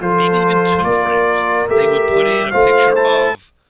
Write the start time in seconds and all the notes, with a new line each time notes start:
0.00 F3 F4 A4 C5
0.83 A#3 A#4 D5
1.68 A3 G4 E5
2.10 G3
2.50 A3 F4 C5 F5
2.94 E4 A5